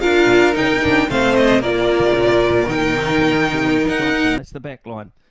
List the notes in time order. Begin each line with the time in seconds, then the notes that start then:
0.00 D4 F4 A#4 F5
0.52 D#4 G5
0.82 D4
1.08 A3 C4 C5 F5
1.35 D#5
1.59 A#3 F4 A#4 D5
2.13 A#2
2.66 D#3 D#4 G5
3.87 D#4 F#5